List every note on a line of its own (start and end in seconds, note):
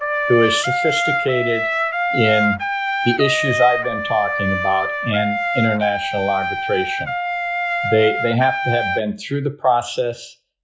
0.00 0.62 D5
0.62 1.27 F5
1.28 1.92 E5
1.92 2.56 F5
2.59 3.19 G5
3.19 3.83 D#5
3.83 5.12 D5
5.13 5.77 F5
5.80 7.06 G5
7.06 8.35 F5
8.40 8.99 G5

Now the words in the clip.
who is sophisticated in the issues I've been talking about and international arbitration. They, they have to have been through the process